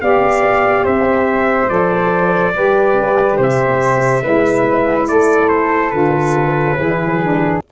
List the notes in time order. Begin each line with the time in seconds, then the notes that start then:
0.00 B3 G4 D5 F5
0.83 C4 C5 E5
1.68 F3 A4 D5
2.53 G3 G4 B4
3.37 C3 C5 E5
4.22 G#3 E4 B4
5.08 A3 A4 D5
5.48 C5
5.90 D3 F4 B4
6.78 E3 E4 G#4
7.21 D4